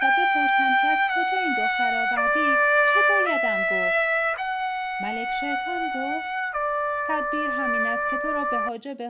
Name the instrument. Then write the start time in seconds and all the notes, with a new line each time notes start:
trumpet
0.00 G5
1.09 F#5
2.17 D5
3.26 E5
4.37 F#5
6.53 D5